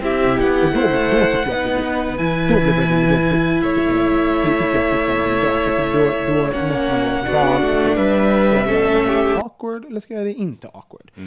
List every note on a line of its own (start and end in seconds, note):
0.00 0.36 C4
0.00 1.46 E4
0.00 0.73 G4
0.00 0.39 E5
0.39 0.71 B3
0.39 2.17 F#5
0.71 1.44 A3
0.71 1.45 C5
1.46 2.18 B3
1.46 2.18 D#4
1.46 3.62 B4
2.17 3.61 E3
2.17 6.52 E4
2.17 3.61 G#5
3.61 6.50 A3
3.61 7.24 C#5
3.61 6.50 E5
6.52 7.25 A#3
6.52 7.23 C#4
6.52 7.96 F#5
7.23 7.61 B3
7.23 8.66 D4
7.23 7.95 F#4
7.61 7.96 A3
7.95 8.65 G3
7.95 8.67 B4
7.95 9.40 E5
8.65 9.37 A3
8.65 9.38 C#4
8.65 9.05 A4
9.07 9.41 G4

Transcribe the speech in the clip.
Eh, Och då, då tycker jag att det blir då börjar det bli jobbigt, ty, eh, ty, tycker jag fortfarande än idag. För att då, då måste man göra ett val, okej, ska jag göra det här awkward eller ska jag göra det inte awkward?